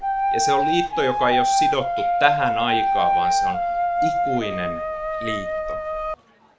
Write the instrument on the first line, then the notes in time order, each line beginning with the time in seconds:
flute
0.00 G5
0.90 G#5
1.31 G5
1.78 F5
2.65 G5
3.53 F5
4.40 D#5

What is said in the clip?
Ja se on liitto, joka ei ole sidottu tähän aikaan, vaan se on ikuinen liitto.